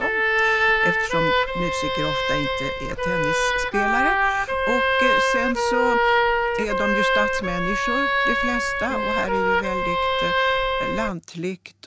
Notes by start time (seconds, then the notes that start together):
0.00 A4
1.09 B4
1.46 C5
2.97 B4
3.72 G4
4.47 C5
5.55 A#4
6.69 C5
7.42 C#5
8.89 C5
9.27 A#4
9.63 C5